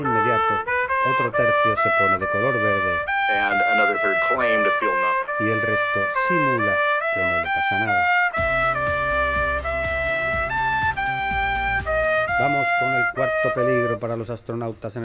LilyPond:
\new Staff \with { instrumentName = "trumpet" } { \time 4/4 \tempo 4 = 137 a'4. b'8 c''4 d''4 | e''4 d''2 g''4 | f''4 e''4 d''4 c''4 | d''2 c''4 d''4 |
e''4 g''4 f''4 e''4 | d''2 e''2 | a''4 g''2 dis''4 | f''2 dis''4 d''4 | }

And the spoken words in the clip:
inmediato otro tercio se pone de color verde y el resto simula que no le pasa nada. Vamos con el cuarto peligro para los astronautas en